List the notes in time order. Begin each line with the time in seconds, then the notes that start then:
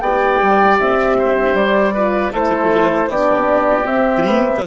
0.00 B3 G4 D5 G5
0.42 G3
0.79 C4 E5
1.18 C5
1.54 G3 D5
1.94 F4 B4
2.32 A3 E4 A4 C5
3.08 B3 D4 G4 D5
3.84 C4 E5
4.25 B3